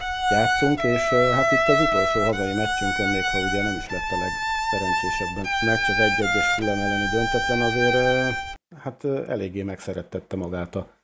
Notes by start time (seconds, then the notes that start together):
0.00 F#5
0.77 E5
2.32 F#5
3.89 A5
5.44 G5
6.21 F5
6.61 G5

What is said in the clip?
játszunk, és hát itt az utolsó hazai meccsünkön, még ha ugye nem is lett a legszerencsésebben meccs, az egy-egyes Fulham elleni döntetlen, azért hát eléggé megszerettette magát a